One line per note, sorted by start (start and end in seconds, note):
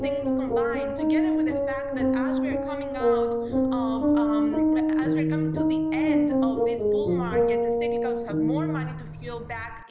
0.00 0.23 C#4
0.23 0.49 C4
0.50 0.74 A#3
0.74 0.98 C#4
0.98 1.48 D#4
1.49 1.99 C#4
1.99 2.50 C4
2.50 3.00 C#4
3.00 3.50 A#3
3.52 4.00 C4
4.00 4.51 D4
4.52 5.02 D#4
5.02 5.53 D#3
5.55 6.06 D#4
6.06 6.29 D4
6.29 6.54 C4
6.56 6.78 A#3
6.78 7.03 G#3
7.06 7.31 F3
7.31 8.29 A#3
8.29 8.79 D#3